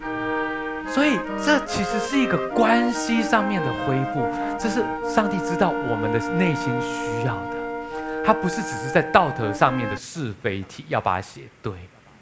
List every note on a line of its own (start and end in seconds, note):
0.00 0.82 D#3
0.00 1.65 D#4
0.00 0.83 G4
0.00 0.81 A#4
0.82 1.24 G#3
0.82 1.24 G#4
0.82 1.25 C5
1.24 1.65 G3
1.24 1.66 A#4
1.24 1.66 D#5
1.65 1.85 G#3
1.65 2.07 G#4
1.65 2.49 C5
1.65 2.08 F5
1.88 2.08 A#3
2.08 2.50 C4
2.08 2.51 G4
2.08 2.50 D#5
2.49 2.91 D4
2.49 2.91 F4
2.49 3.32 A#4
2.49 2.91 F5
2.91 4.16 D#4
2.91 3.12 D#4
2.91 3.76 G5
3.12 3.33 D4
3.32 3.55 C4
3.32 4.15 C5
3.55 3.73 A#3
3.73 4.14 G#3
3.73 4.57 F5
4.15 4.37 A#3
4.15 4.57 D4
4.15 9.57 A#4
4.38 4.59 G#3
4.57 4.76 G3
4.57 4.99 D#4
4.57 4.99 G5
4.76 4.97 D#3
4.99 7.89 A#3
4.99 7.90 D4
4.99 7.90 F5
7.89 9.14 D#3
7.89 9.98 D#4
7.89 9.56 G5
9.16 9.37 D#4
9.39 9.59 D4
9.56 9.98 C4
9.56 9.98 C5
9.56 9.98 G#5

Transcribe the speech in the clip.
所以，这其实是一个关系上面的恢复，这是上帝知道我们的内心需要的，他不是只是在道德上面的是非题要把它写对，